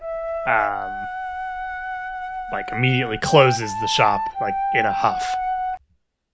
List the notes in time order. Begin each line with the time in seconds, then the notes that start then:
0.00 E5
0.69 F#5
3.22 G5
3.60 A5
4.33 G5
5.04 F#5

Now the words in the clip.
um like immediately closes the shop like in a huff